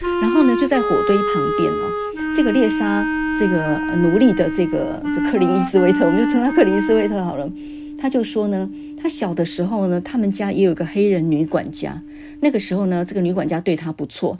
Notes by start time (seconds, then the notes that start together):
0.01 F4
0.71 G#4
2.13 D#4
5.00 D4
5.33 C4
5.72 D4
6.44 D#4
7.15 D4